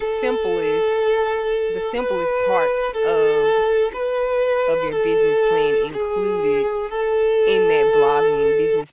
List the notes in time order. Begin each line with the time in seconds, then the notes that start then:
0.00 A4
1.97 B4
2.93 A4
3.93 B4
4.91 A4
5.93 G#4
6.90 A4